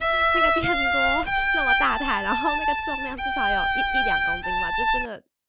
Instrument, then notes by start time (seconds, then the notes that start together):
violin
0.01 E5
0.62 F5
1.25 G5
1.87 A5
3.18 G5
4.42 A5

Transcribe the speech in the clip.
那个电锅 那么大台，然后那个重量至少有一一两公斤吧，就真的